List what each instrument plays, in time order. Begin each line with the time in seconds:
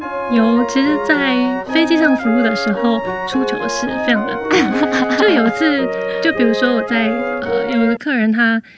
0.00 tuba C#4, trombone F4, horn C#5, trumpet G#5
0.29 tuba B3
0.55 tuba A#3, trumpet A#5
0.86 tuba G#3
1.11 tuba F#3, trombone F#4
1.66 tuba C4, trombone D#4, horn D#5, trumpet G#5
2.18 tuba C#4, trombone G#4, horn C#5, trumpet F5
2.74 tuba A#3, trombone C#4, trumpet A#5
3.04 tuba F#3, trombone F#4
3.30 tuba G#3, horn C5, trumpet G#5
3.58 tuba A#3, trombone F4, horn C#5
3.86 tuba C4, trombone D#4, horn D#5
4.14 tuba C#4, trombone F4, trumpet F#5
4.25 horn A#4
4.40 tuba D#4, trombone F#4
4.67 tuba C4, trombone G#4, horn D#5
5.22 tuba C#4, trumpet F5
5.55 horn C#5
5.77 tuba F#3, trombone A#4, trumpet D#5
6.33 tuba G#3, trombone G#4, horn C5
6.87 tuba C#4, horn C#5, trumpet F5
7.16 tuba B3
7.44 tuba A#3, trombone A#4, trumpet F#5
7.69 trumpet F5